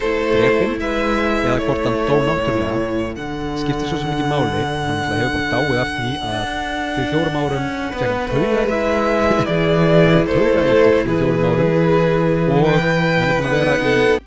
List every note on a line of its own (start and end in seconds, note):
0.00 0.80 A3
0.00 3.16 E4
0.00 0.77 A4
0.00 0.77 C5
0.80 1.59 G#3
0.80 1.59 B4
0.80 1.58 E5
1.58 2.37 A3
1.58 7.90 A4
1.58 3.15 C#5
2.37 3.15 A2
3.15 6.29 D3
3.15 8.69 D4
3.15 8.67 F#5
6.29 7.48 D4
7.53 7.92 C#4
7.90 8.29 B3
7.90 9.47 B4
8.29 8.67 A3
8.67 9.46 G#3
8.67 13.42 E4
8.67 9.45 E5
9.45 10.26 E3
9.45 10.26 G#4
9.45 10.24 D5
10.26 11.05 A3
10.26 11.05 A4
10.26 11.05 C5
11.06 13.41 E3
11.06 12.62 G#4
11.06 12.63 B4
12.62 13.80 B4
12.62 13.41 G5
13.41 14.19 B3
13.41 14.19 D#4
13.41 14.19 F#5
13.83 14.19 A4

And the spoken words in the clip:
drepinn eða hvort hann dó náttúrulega skiptir svo sem ekki máli. Hann hefur bara dáið af því að fyrir fjórum árum fekk hann taugaeitur. Hann fekk taugaeitur fyrir fjórum árum og hann er búin að vera í